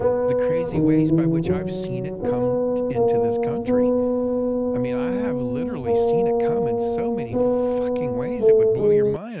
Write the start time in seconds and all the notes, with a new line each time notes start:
0.00 B3
0.73 D#3
1.07 E3
1.46 F#3
2.22 B3
2.94 A#3
3.66 B3
5.85 A#3
7.32 B3
8.40 A3
8.78 G#3